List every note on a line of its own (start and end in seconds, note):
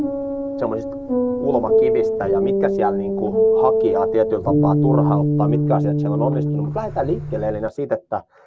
0.00 1.08 C#4
1.08 1.64 B3
1.66 2.22 A3
2.22 3.31 G3
3.31 4.42 A3
4.46 6.69 D3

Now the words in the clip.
semmoisista kulmakivistä ja mitkä siellä niin kuin hakijaa tietyllä tapaa turhauttaa, mitkä asiat siellä on onnistunut. Mutta lähdetään liikkeelle Elina siitä, että,